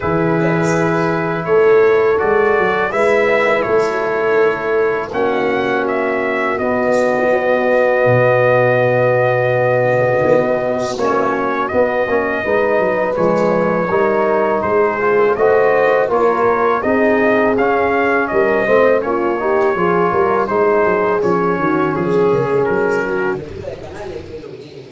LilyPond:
<<
  \new Staff \with { instrumentName = "trumpet" } { \time 4/4 \tempo 4 = 82 b'2 cis''4 d''4 | e''4 cis''2 fis''4 | e''4 dis''2.~ | dis''2. cis''4 |
dis''2 cis''2 | c''4 dis''4 cis''4 dis''4 | f''4 dis''4 cis''2 | c''4 cis''4 gis'4 ais'4 | }
  \new Staff \with { instrumentName = "horn" } { \time 4/4 gis'2 a'2 | b'4 a'2 fis'4~ | fis'1~ | fis'1~ |
fis'4 b'2 ais'4 | gis'4 c''4 ais'4 gis'4~ | gis'4 ais'8 c''8 f'8 g'8 gis'8 ais'8 | gis'4. fis'8 gis'4. fis'8 | }
  \new Staff \with { instrumentName = "trombone" } { \time 4/4 e'2. fis'4 | e'2. cis'4~ | cis'4 b2.~ | b2. cis'4 |
b8 cis'8 dis'4 gis4 dis'4~ | dis'8 f'8 fis'4 f'4 dis'4 | cis'4. c'8 cis'8 dis'8 f'4 | dis'4 cis'2. | }
  \new Staff \with { instrumentName = "tuba" } { \time 4/4 e2 a4 gis8 fis8 | gis4 a2 ais4~ | ais4 b2 b,4~ | b,2 b4 ais4 |
b8 ais8 gis8 fis8 f4 g4 | gis4 a4 ais4 c'4 | cis'4 g8 a8 ais4 f8 g8 | gis8 fis8 f8 dis8 f8 cis8 fis4 | }
>>